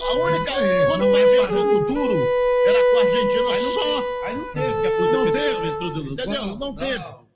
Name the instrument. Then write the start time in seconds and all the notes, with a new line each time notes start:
violin
0.00 B4
0.52 C#5
1.00 B4
1.47 G#4
1.94 B4
4.55 A4